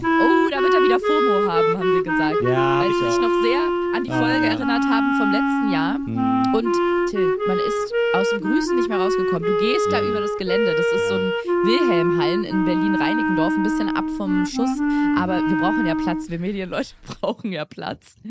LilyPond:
\new Staff \with { instrumentName = "clarinet" } { \time 4/4 \tempo 4 = 118 e'4 fis'4 gis'4 a'8 fis'8 | dis'8 gis'16 fis'16 f'2. | dis'4 cis'2. | c'4 f'4 fis'8 gis'4 ais'8~ |
ais'8 dis'8 f'8 fis'4 gis'4.~ | gis'8 ais'2 f'4.~ | f'8 dis'2.~ dis'8 | d'8 c'8 d'4 dis'2 | }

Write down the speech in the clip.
nee, oh, da wird er wieder FOMO haben, haben sie gesagt. Ja, Weil sie sich auch. noch sehr an die oh, Folge ja. erinnert haben vom letzten Jahr. Hm. Und Till, man ist aus dem Grüßen nicht mehr rausgekommen. Du gehst da Ja. über das Gelände. Das ist Ja. so ein Wilhelmhallen in Berlin-Reinickendorf, ein bisschen ab vom Schuss. Aber wir brauchen ja Platz. Wir Medienleute brauchen ja Platz.